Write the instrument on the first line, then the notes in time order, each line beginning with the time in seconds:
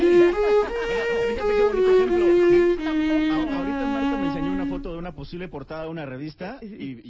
viola
0.00 F4
0.32 G#4
0.69 A#4
1.39 G#4
1.73 F#4
2.08 F4
2.77 D#4
3.46 C#4